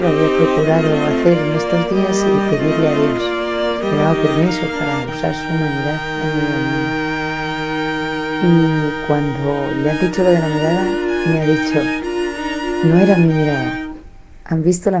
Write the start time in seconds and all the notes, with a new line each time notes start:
0.00 C4 D#4 G4 D#5
0.63 A3 C4 F4
1.28 A#3 D5
1.90 G3 G4 D#5
2.53 A3 C4 F4
3.17 A#3 D5
3.81 G3 G4 D#5
4.10 D#3 D#4
4.45 A#3 A#4 F5
4.73 D4
5.07 D#3 D#4 G5
9.50 D#4
9.85 G#5
10.11 D4 F4 A#5
10.43 D#4
10.62 F4
11.08 G#5
11.38 D#4 G5
11.69 G#5
12.01 D4 F4 A#5
12.35 D#4
12.62 F4
12.94 G#5
13.27 D#4 G5